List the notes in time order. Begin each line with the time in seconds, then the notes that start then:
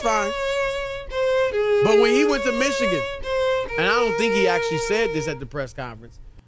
0.00 C#5
1.10 C5
1.52 G#4
2.35 C#5
3.23 C5
3.68 A#4